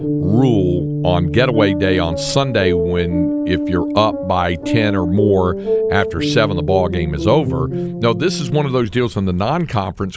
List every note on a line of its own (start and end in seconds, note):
0.00 1.52 D3
1.52 2.04 D4
2.07 2.58 C#4
2.59 3.10 A3
3.10 4.10 D4
4.10 4.61 C#4
4.62 5.14 D4
5.14 5.64 G3
5.64 6.15 A3
6.16 6.67 D3
6.67 6.91 G3
6.91 7.16 F3
7.17 7.43 E3
7.44 7.69 C3
7.69 8.72 F3